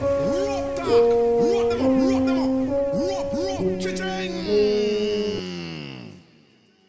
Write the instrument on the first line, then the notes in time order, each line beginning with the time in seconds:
tuba
0.00 C#4
0.88 A#3
1.78 C4
2.67 C#4
3.58 F#3
4.45 G#3